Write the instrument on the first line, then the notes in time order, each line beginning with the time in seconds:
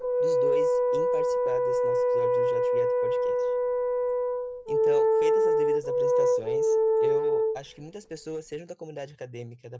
horn
0.00 B4
4.66 A4
5.84 B4
6.43 A4